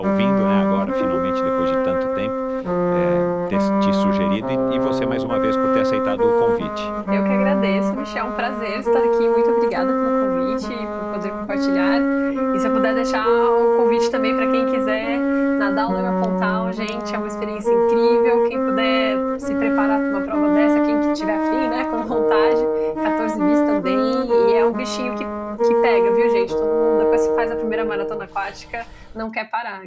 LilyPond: \new Staff \with { instrumentName = "bassoon" } { \time 4/4 \tempo 4 = 68 g4 c'2 f4 | g4 c4 c'4 ais8 gis8 | g4 gis4 ais4 c'4 | gis4 cis'4 c'4 ais4 |
c'4 cis'4 fis4 gis4 | ais4 c'4 cis'4 d'4 | dis'4 dis4 dis'8 d'8 c'8 ais8 | gis4 ais4 dis2 | }